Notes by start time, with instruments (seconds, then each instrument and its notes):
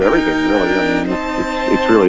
0.00 viola D#4, cello D#4, violin A#4 G5
0.52 cello D4
1.06 cello C4, violin C5 A5